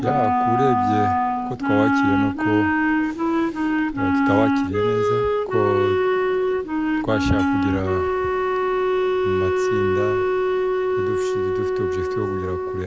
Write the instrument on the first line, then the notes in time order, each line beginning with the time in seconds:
clarinet
0.00 B3
1.59 C#4
2.34 D#4
3.15 E4
3.51 D#4
3.92 C#4
4.70 G#4
5.47 F#4
6.64 D#4
7.04 C#4
7.83 F#4